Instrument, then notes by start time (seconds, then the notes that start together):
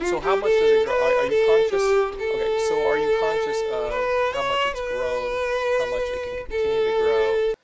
violin
0.00 F4
0.22 G4
0.43 A4
0.86 B4
1.29 A4
1.70 G4
2.19 A4
3.90 B4
4.33 C#5
4.73 B4
6.50 A4